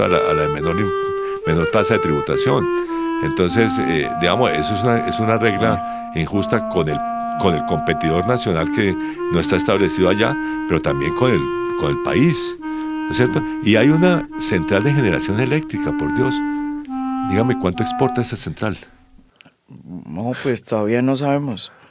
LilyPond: \new Staff \with { instrumentName = "clarinet" } { \time 4/4 \tempo 4 = 105 a'4 g'4. a'16 ais'16 a'4 | g'8 f'8 e'4 c'4 ais4~ | ais2. a4 | ais2. d'8 dis'8 |
f'8 d'8 dis'2 f'4~ | f'2 dis'2 | d'4 dis'2~ dis'8 d'8~ | d'4. c'4. b4 | }